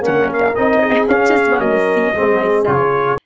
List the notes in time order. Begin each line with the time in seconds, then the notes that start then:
0.00 A#3 C#4 A#4 F#5
0.33 F5
0.55 C4 D#4 D#5
0.82 G#4
1.08 C#4 F5
1.58 F#3 A#4 D#5
2.13 G#3 C4 G#4
2.65 C#3 F4 C#5